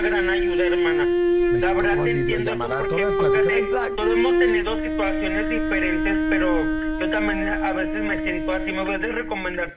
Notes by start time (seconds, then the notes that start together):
0.00 F4
2.65 G4
4.00 F4
4.65 D#4